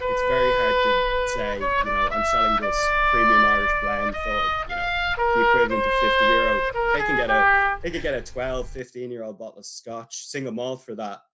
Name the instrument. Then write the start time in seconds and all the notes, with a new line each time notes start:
oboe
0.00 B4
1.60 C#5
1.84 D5
2.10 E5
2.61 D5
4.13 D#5
4.69 F5
5.17 A#4
5.69 C5
6.74 A#4
6.98 G#4
7.27 G4